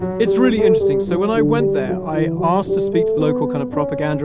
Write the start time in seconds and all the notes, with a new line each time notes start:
0.00 F#3
0.24 G3
0.57 A3
0.79 G3
1.09 F#3
1.33 D3
1.58 G3
1.88 F#3
2.12 E3
2.37 F#3
2.67 G3
2.92 A3
3.18 B3
3.72 C#4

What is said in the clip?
It's really interesting. So when I went there, I asked to speak to the local kind of propaganda